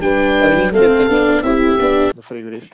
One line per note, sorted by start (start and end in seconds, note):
0.00 0.71 G3
0.00 0.71 D4
0.00 0.71 B4
0.00 0.71 G5
0.71 1.07 A3
0.71 1.09 C4
0.71 1.42 A4
0.71 1.42 F5
1.08 1.42 B3
1.08 1.43 D4
1.42 1.77 C4
1.42 1.79 E4
1.42 2.12 G4
1.42 2.12 E5
1.79 2.12 B3
1.79 2.12 D4